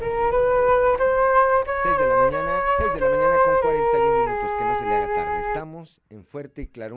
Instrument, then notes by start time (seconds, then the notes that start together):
flute
0.00 A#4
0.31 B4
0.98 C5
1.66 C#5
1.97 C5
2.31 C#5
3.00 C5
3.61 A#4
4.26 G#4